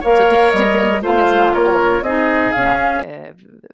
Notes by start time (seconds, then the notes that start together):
0.00 A#3 A#4 C#5 F5
0.51 G3 D#5
1.02 A3 F4 C5 F5
1.53 A#3 A#4 C#5
2.01 C4 D#4 G#4 D#5
2.52 C#4 F5